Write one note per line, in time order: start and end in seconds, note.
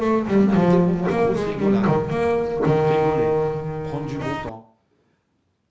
0.00 0.26 A3
0.27 0.53 G3
0.54 1.07 F3
1.10 1.35 A#3
1.35 1.59 G#3
1.59 1.85 G3
1.86 2.10 D#3
2.10 2.62 A#3
2.66 4.21 D#3
4.21 4.47 D#4